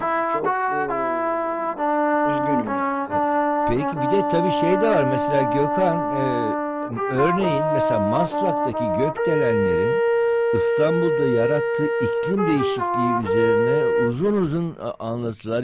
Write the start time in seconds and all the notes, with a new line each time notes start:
0.00 E4
0.45 F#4
0.89 E4
1.77 D4
2.67 C#4
3.09 D4
3.76 C#4
3.95 D4
6.96 G4
7.17 F4
7.42 D#4
8.30 D4
8.71 D#4
9.15 A#4
12.37 G#4
12.58 G4
12.78 F4
13.25 A#4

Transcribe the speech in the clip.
çok e, üzgünüm yani. E, peki bir de tabii şey de var mesela Gökhan e, örneğin mesela Maslak'taki gökdelenlerin İstanbul'da yarattığı iklim değişikliği üzerine uzun uzun anlatılar